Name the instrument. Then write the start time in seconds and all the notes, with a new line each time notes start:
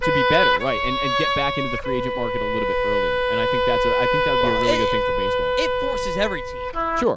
oboe
0.01 B4
0.59 C#5
1.83 B4
6.73 E4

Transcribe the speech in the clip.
to be better, right, and and get back into the free agent market a little bit earlier. And I think that's a I think that would be Well, a really it- good thing for baseball. it forces every team Sure.